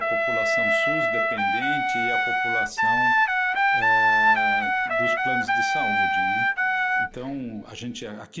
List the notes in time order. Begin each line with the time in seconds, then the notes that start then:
0.00 E5
1.37 G5
1.61 F#5
2.77 A5
3.27 F#5
3.55 G5
3.81 A5
4.36 G5
4.61 F#5
4.89 E5
5.16 F#5
5.47 G5
6.56 F#5